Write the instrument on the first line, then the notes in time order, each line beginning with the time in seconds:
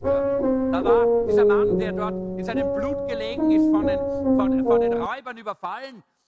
tuba
0.03 C#4
0.42 C4
0.85 A#3
1.27 G#3
1.70 F#3
2.54 C#4
3.38 D#4
3.81 C#4
4.24 C4
4.65 A#3